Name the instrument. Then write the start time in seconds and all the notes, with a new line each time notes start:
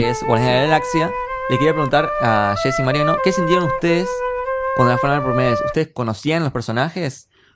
flute
0.01 A4
0.64 B4
1.26 C5
1.93 D5
2.55 E5
2.89 D5
3.17 C5
3.85 B4
4.45 C5
5.09 D5